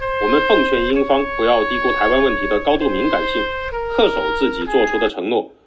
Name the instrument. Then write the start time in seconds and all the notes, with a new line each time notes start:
oboe
0.00 C5
0.95 C#5
2.79 C5
3.72 A#4
4.66 G#4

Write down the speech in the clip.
我们奉劝英方不要低估台湾问题的高度敏感性，恪守自己做出的承诺，